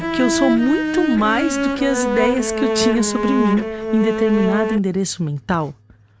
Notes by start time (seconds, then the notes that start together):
0.00 E4
0.58 D#4
1.21 C#4
1.78 B3
2.37 A3
2.97 G#3
3.59 A3